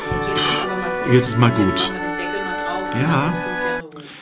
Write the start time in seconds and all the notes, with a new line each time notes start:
0.00 D3 F#4 A4 D5
0.63 B3 B4
1.25 C#4 E4 A4 E5
1.89 D4 F#5
2.88 C#4
3.19 B3 B4 G#5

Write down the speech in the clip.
Jetzt ist aber mal gut. Jetzt ist mal gut. Jetzt machen wir den Deckel mal drauf und Ja. dann ist fünf Jahre gut.